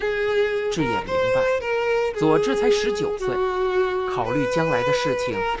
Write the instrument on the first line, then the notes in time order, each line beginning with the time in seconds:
violin
0.00 G#4
0.78 A#4
1.07 C5
1.60 A#4
2.14 G#4
3.19 F#4
4.25 B4
5.31 A#4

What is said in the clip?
志野明白，佐治才十九岁，考虑将来的事情